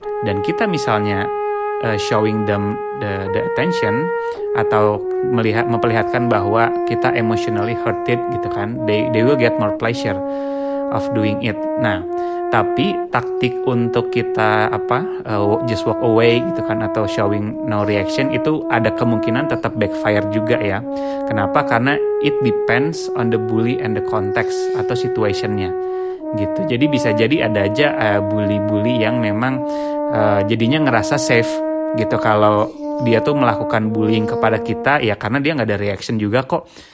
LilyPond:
\new Staff \with { instrumentName = "horn" } { \time 4/4 \tempo 4 = 55 gis'2. ais'4 | gis'8 fis'8 f'2. | dis'4 cis'4. dis'8 f'4 | fis'2 e'2 |
dis'4 e'4 dis'4 cis'4 | gis'4 fis'2. | dis'8 d'8 dis'2 d'4 | dis'2 d'4 ais4 | }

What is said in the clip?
dan kita misalnya uh, showing them the the attention atau melihat memperlihatkan bahwa kita emotionally hurted gitu kan, they they will get more pleasure of doing it. Nah, tapi taktik untuk kita apa uh, just walk away gitu kan atau showing no reaction itu ada kemungkinan tetap backfire juga ya. Kenapa? Karena it depends on the bully and the context atau situationnya. Gitu. Jadi bisa jadi ada aja uh, bully-bully yang memang uh, jadinya ngerasa safe gitu kalau dia tuh melakukan bullying kepada kita ya karena dia nggak ada reaction juga kok